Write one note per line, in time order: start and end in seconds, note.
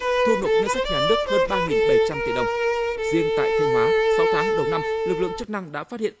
0.00 0.43 B4
0.45 0.65 A4
0.65 0.74 B4
0.74 0.85 C5
0.85 1.26 D5
1.26 1.47 C5
1.48 1.68 B4
1.68 2.11 A4
2.12 2.97 A#4
2.97 5.42 A4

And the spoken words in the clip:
thu nộp ngân sách nhà nước hơn 3.700 tỷ đồng. Riêng tại Thanh Hóa, 6 tháng đầu năm, lực lượng chức năng đã phát hiện